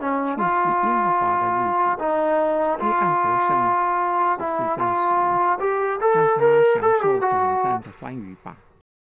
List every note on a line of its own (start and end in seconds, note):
0.00 0.38 C#4
0.38 1.98 F4
1.99 2.79 D#4
2.79 4.38 F4
4.38 4.78 E4
4.78 5.58 F4
5.59 5.99 G4
6.00 6.39 A4
6.39 6.79 A#4
6.81 7.01 A4
7.01 7.21 G4
7.21 7.81 F#4